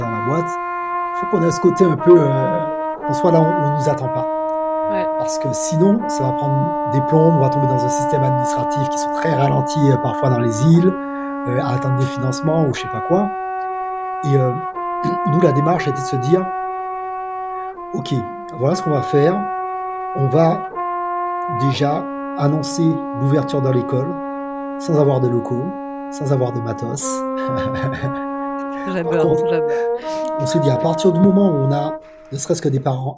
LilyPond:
\new Staff \with { instrumentName = "trombone" } { \time 4/4 \tempo 4 = 60 f'2 dis'4 d'4 | dis'2 d'2~ | d'2~ d'8. cis'4~ cis'16~ | cis'8. fis'2 f'4 fis'16~ |
fis'4.~ fis'16 f'4 fis'4~ fis'16~ | fis'8. f'4 cis'2~ cis'16~ | cis'2. c'4 | cis'4 ais4 dis'2 | }